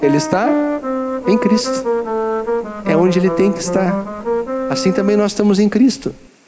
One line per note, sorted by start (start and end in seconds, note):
0.00 0.40 D#4
0.43 0.81 D4
0.81 1.22 C4
1.22 1.62 B3
1.63 1.83 C4
1.83 2.03 A#3
2.04 2.44 A3
2.45 2.62 A#3
2.62 2.83 G#3
2.84 3.03 G3
3.03 3.24 F3
3.24 3.64 E3
3.64 3.84 F3
3.87 4.04 G3
4.04 4.24 G#3
4.24 4.44 A#3
4.45 5.26 C4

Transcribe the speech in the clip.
ele está em Cristo. É onde ele tem que estar. Assim também nós estamos em Cristo.